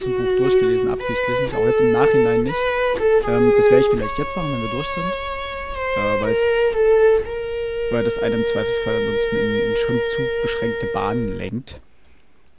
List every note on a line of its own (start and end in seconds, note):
0.01 0.99 F#4
0.99 1.49 B4
1.51 2.48 A4
2.48 2.97 B4
2.98 3.22 A4
3.22 3.97 G#4
4.02 5.75 C#5
5.75 6.24 C5
6.24 6.73 A#4
6.73 7.23 A4
7.25 11.49 A#4